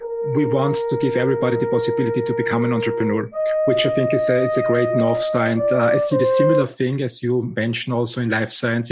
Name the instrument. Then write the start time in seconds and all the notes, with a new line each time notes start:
horn
0.00 A#4
3.32 D#5
5.56 D5
6.11 C5